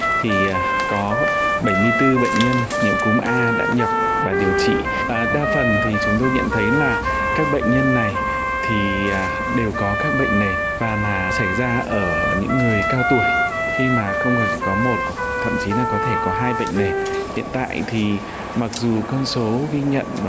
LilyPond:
\new Staff \with { instrumentName = "trumpet" } { \time 4/4 \tempo 4 = 111 e''8 d''8 c''4 d''4 e''4 | c''4 d''4 ais'4 a'4 | g'4 c''8 d''8 dis''4 d''8 c''8 | ais'4 c''4 d''4 c''4~ |
c''2 d''2 | c''2 d''4 e''4 | f''4 e''4 d''4 c''4 | b'4 a'2 g'4 | }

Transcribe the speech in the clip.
thì à, có 74 bệnh nhân nhiễm cúm A đã nhập và điều trị. À, đa phần thì chúng tôi nhận thấy là các bệnh nhân này thì đều có các bệnh nền và là xảy ra ở những người cao tuổi khi mà không chỉ có một thậm chí là có thể có hai bệnh nền hiện tại thì mặc dù con số ghi nhận